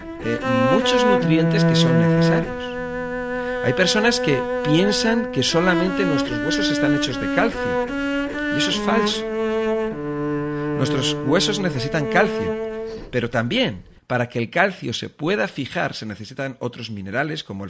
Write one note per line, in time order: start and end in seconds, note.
0.00 0.19 E4
0.22 0.41 D4
0.41 0.81 C4
0.81 1.21 B3
1.21 2.43 E3
2.44 5.48 B3
5.50 5.86 E4
5.86 6.26 C#4
6.28 7.09 D4
7.10 7.51 C#4
7.53 7.88 B3
7.88 8.29 C#4
8.33 8.72 D4
8.72 9.12 G#3
9.12 9.91 A3
9.91 11.74 D3
11.75 12.97 A3